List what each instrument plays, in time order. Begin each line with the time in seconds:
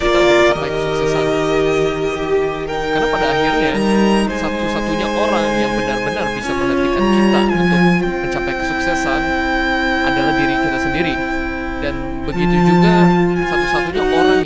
0.00 cello A#3, viola F4, violin A#4 D5
0.52 cello D#3, viola G4, violin D#5
2.14 violin G4
2.66 viola D#4, violin A#4 G5
3.21 cello D#4
3.72 cello G3, violin A#5
4.26 cello G#3, violin C5 G#5
6.41 cello C#4, viola F4, violin C#5
6.97 cello G3, violin A#5
7.48 cello F3, violin C5 G#5
8.02 cello C4, violin G5
8.58 viola E4
12.31 cello F3, viola F4, violin A5
13.36 violin G#5
13.42 cello F4
13.91 cello D#4, viola F#4, violin F#5